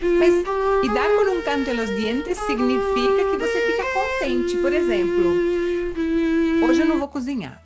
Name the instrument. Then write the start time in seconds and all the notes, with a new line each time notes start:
viola
0.01 F4
0.45 G4
0.87 G#4
1.26 A#4
2.36 G#4
2.57 G4
3.39 A#4
3.82 C5
4.24 F4
5.95 E4